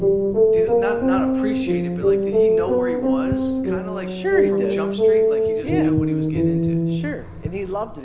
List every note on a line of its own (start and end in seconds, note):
0.00 0.33 G3
0.34 0.67 A3
0.68 1.00 A#3
1.00 1.66 C4
1.66 1.99 F3
2.02 2.32 G3
2.32 2.65 A3
2.68 3.01 B3
3.02 3.65 C4
3.65 4.31 F#3
4.31 4.97 G3
4.98 5.64 A3
5.68 6.35 D#3
6.35 7.02 E3